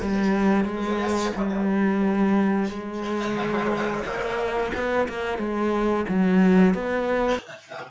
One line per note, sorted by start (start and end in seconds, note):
0.00 0.64 G3
0.64 1.31 G#3
1.35 2.69 G3
2.69 4.04 G#3
4.04 4.72 A#3
4.73 5.07 B3
5.08 5.37 A#3
5.37 6.05 G#3
6.08 6.74 F#3
6.74 7.39 B3